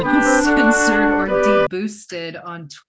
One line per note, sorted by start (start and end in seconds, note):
0.00 0.21 B3
0.00 1.27 D4
0.00 0.42 G4
0.00 0.44 B4
0.24 0.43 C4
0.42 1.26 D4
0.42 1.26 F#4
0.42 1.28 A4
1.26 1.67 B3
1.26 1.67 G4
1.26 1.67 B4
1.26 1.67 D5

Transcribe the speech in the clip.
censored or deboosted on